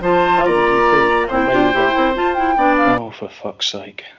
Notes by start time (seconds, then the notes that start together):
0.00 F3 F4 C5 A5
0.45 A#3 D5 A#5
1.27 C4 E4 C5 G5
1.50 D4 F4
1.72 E4 G4
1.91 C4 E4
2.14 F4 A5
2.34 E4 G5
2.56 B3 D4 D5
2.77 F5